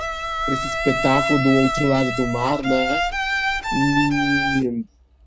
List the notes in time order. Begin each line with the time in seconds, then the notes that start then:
0.00 E5
2.63 F5
3.11 G5
3.63 A5
4.10 G5